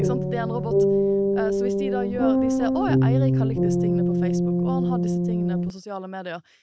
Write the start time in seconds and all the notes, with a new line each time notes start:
0.00 F#3
0.69 G3
2.18 C4
2.87 C3
3.55 F3